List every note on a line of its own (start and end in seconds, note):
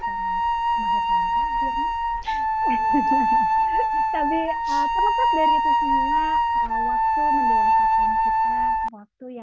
0.00 2.22 A#5
2.25 4.45 A5
4.45 6.68 A#5
6.68 8.88 A5